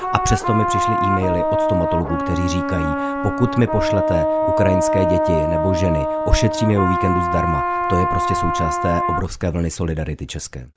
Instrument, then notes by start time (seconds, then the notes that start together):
trombone
0.00 F#4
0.42 F4
1.21 D#4
2.07 C#4
3.66 D#4
6.76 F4